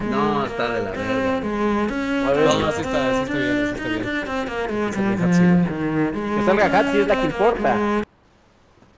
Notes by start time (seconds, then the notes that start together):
0.00 G#3
0.46 A#3
0.95 C4
1.42 G#3
1.89 C#4
2.35 C4
2.62 A#3
2.83 C4
3.27 D4
3.78 D#4
4.03 D4
4.26 C4
4.47 A#3
4.69 G#3
4.95 G3
5.17 F3
5.68 D#3
6.13 G#3
6.62 C#4
7.09 C4
7.30 A#3
7.58 G#3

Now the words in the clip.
No, está de la verga, güey. A ver. No, así está, así está bien, así está bien. Hay que salga Hatsi, güey. Que salga Hatsi es la que importa.